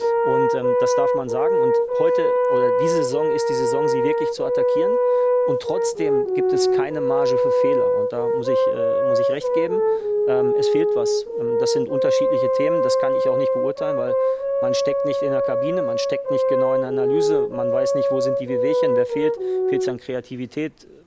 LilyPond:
\new Staff \with { instrumentName = "horn" } { \time 4/4 \tempo 4 = 96 ais'4 b'4 ais'4 b'4~ | b'4 ais'2 b'4~ | b'4 ais'8 gis'8 fis'4 b'4~ | b'4 ais'8 c''8 cis''4 b'8 a'8 |
gis'2 ais'4 c''4~ | c''2 cis''8 c''8 cis''4~ | cis''2 c''4 gis'4 | cis''4. b'4 ais'8 fis'4 | }